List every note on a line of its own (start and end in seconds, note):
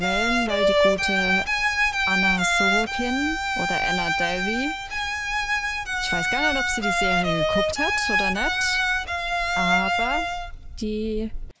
0.00 0.48 F5
0.49 0.96 D5
0.97 1.45 G5
1.46 1.92 G#5
1.92 2.38 G5
2.38 2.85 F5
2.86 4.88 G5
4.90 5.85 G#5
5.85 6.80 F#5
6.82 7.24 F5
7.24 7.71 D#5
7.75 8.34 G#5
8.34 9.06 F#5
9.07 10.50 F5